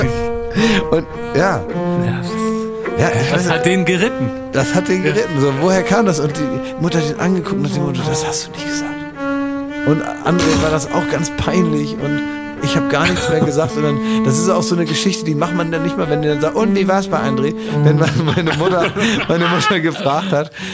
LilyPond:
\new Staff \with { instrumentName = "double bass" } { \time 4/4 \tempo 4 = 105 ais4 dis4 ais4 f4 | a4 ais4 b4 c'4 | d'4 dis'4 ais4 c'4 | ais8 gis8 g8 f8 dis4 d'4 |
cis'4 d'4 cis'4 d'4 | a4 d'4 cis'4 b4 | a2. d'8 cis'8 | b8 d'8 g4 a4 d4 | }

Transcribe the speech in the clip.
und ja, ja, das, ja, ich weiß das hat den geritten. Das hat den geritten. So, woher kam das? Und die Mutter hat ihn angeguckt nach dem Motto, das hast du nicht gesagt. Und André war das auch ganz peinlich und ich habe gar nichts mehr gesagt. Und dann, das ist auch so eine Geschichte, die macht man dann nicht mal, wenn der dann sagt, und wie war's bei André? Wenn man- meine Mutter, meine Mutter gefragt hat,